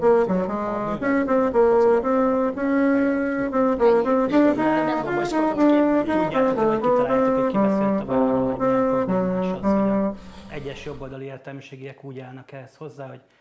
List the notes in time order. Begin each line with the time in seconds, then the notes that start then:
0.00 A#3
0.27 F#3
0.47 G#3
1.00 C#4
1.26 C4
1.52 A#3
2.02 C4
2.55 C#4
3.51 C4
3.78 A#3
4.04 C4
4.30 D4
4.56 D#4
5.05 F4
5.30 D#4
5.55 D4
6.06 D#4
6.32 C4
6.55 A3
6.80 B3
7.07 C4
7.52 G3
8.07 C3
8.58 C4
9.07 F#3
9.62 G3